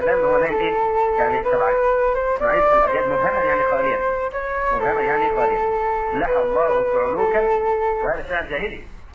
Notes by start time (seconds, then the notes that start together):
0.00 B4
0.50 A4
1.43 B4
2.14 C5
2.39 D5
2.86 C5
4.32 C#5
4.79 A4
6.26 B4
7.17 A4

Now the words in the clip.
دام هو نايم إيه؟ يعني سبعان نعيد الأبيات. مبهما يعني خاليا. مبهما يعني خاليا. لحى الله صعلوكا وهذا شعر جاهلي.